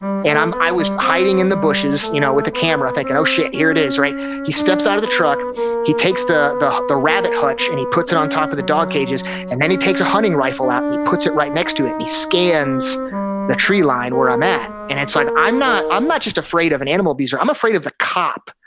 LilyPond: \new Staff \with { instrumentName = "bassoon" } { \time 4/4 \tempo 4 = 119 g8 a8 b8 g8 c'4 g4 | a4 b4 c'4 cis'4~ | cis'4 d'4 b4 ais4 | b2 ais4 b4 |
cis'4 fis2 cis'4~ | cis'4 d'2 dis'4~ | dis'4 c'4 g4 gis4 | ais4 gis4 ais4 dis4 | }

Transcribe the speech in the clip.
and I'm I was hiding in the bushes, you know, with a camera, thinking, "Oh shit, here it is!" Right? He steps out of the truck, he takes the the the rabbit hutch and he puts it on top of the dog cages, and then he takes a hunting rifle out and he puts it right next to it, and he scans the tree line where I'm at, and it's like I'm not I'm not just afraid of an animal abuser, I'm afraid of the cop